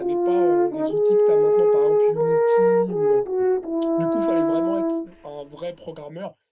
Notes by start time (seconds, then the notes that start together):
0.00 F4
0.71 D#4
0.89 G#4
2.15 A#4
2.88 G#4
3.25 F#4
3.62 E4